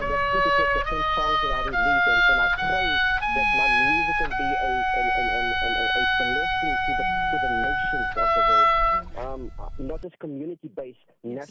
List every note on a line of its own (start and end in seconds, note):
0.00 0.85 C#5
0.85 1.71 D#5
1.72 2.57 F5
2.57 3.21 F#5
3.21 4.28 G#5
4.30 8.15 F#5
8.15 9.01 E5